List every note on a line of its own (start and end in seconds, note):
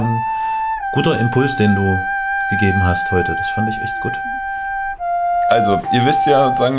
0.00 0.79 A5
0.79 4.96 G5
4.98 5.81 F5
5.83 6.66 G5